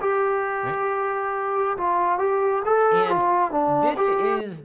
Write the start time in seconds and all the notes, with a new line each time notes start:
0.00 G4
1.77 F4
2.18 G4
2.65 A4
3.09 F4
3.51 D4
3.97 G4